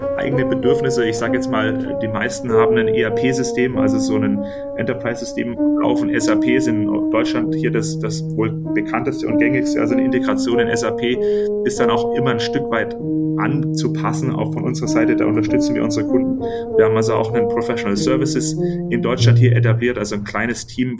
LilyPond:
\new Staff \with { instrumentName = "tuba" } { \time 4/4 \tempo 4 = 97 cis'8 c'8 ais4 c'4 cis'4 | a4 ais4 c'4 cis'4~ | cis'4 d'4 dis'2 | dis2 dis'4 d'4 |
c'4 ais4 gis4 ais4~ | ais4 dis2. | dis'4 d'4 c'8 ais8 a4 | ais4 dis4 f4 ais,4 | }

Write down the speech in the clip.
eigene Bedürfnisse. Ich sage jetzt mal, die meisten haben ein ERP-System, also so ein Enterprise-System laufen. SAP ist in Deutschland hier das, das wohl bekannteste und gängigste, also eine Integration in SAP ist dann auch immer ein Stück weit anzupassen, auch von unserer Seite, da unterstützen wir unsere Kunden. Wir haben also auch einen Professional Services in Deutschland hier etabliert, also ein kleines Team,